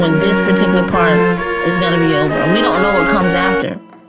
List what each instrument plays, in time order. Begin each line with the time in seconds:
0.00 cello F#3 C#4, trumpet A#4, viola A#4
0.91 cello F3 F4, viola A4, trumpet C5
1.36 cello A#3, viola A#4, trumpet C#5
1.82 cello F#4
2.28 cello C4 D#4, viola G#4, trumpet D#5
2.73 cello C#4, trumpet F5
3.19 cello A#3, viola A#4, trumpet F#5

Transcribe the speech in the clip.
when this particular part is going to be over. We don't know what comes after.